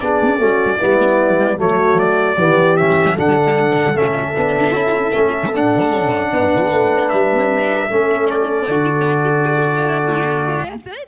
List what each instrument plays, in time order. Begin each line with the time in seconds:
0.00 tuba B3, trombone D4, horn G#4, trumpet D5
0.37 tuba A3, trombone C#4, horn F#4
0.77 tuba G3, trombone B3, horn E4
1.57 tuba F#3, trombone A3, horn F#4, trumpet C#5
1.99 trumpet D5
2.37 tuba E3, trombone B3, horn G4
2.76 trombone C#4, trumpet E5
3.14 tuba D3, trombone D4, horn A4, trumpet F#5
3.93 tuba A3, trombone C#4, trumpet E5
4.36 tuba B3, trombone D4
4.72 tuba C#4, trombone E4
5.14 tuba A3, trombone C#4
5.54 tuba D4, trombone D4, trumpet F#5
5.92 tuba C#4
6.32 tuba B3, horn B4
6.72 tuba A3
7.09 tuba G3, trumpet E5
7.89 tuba A3, trombone C#4, horn A4
8.30 trumpet D5
8.67 tuba D3, trombone F#4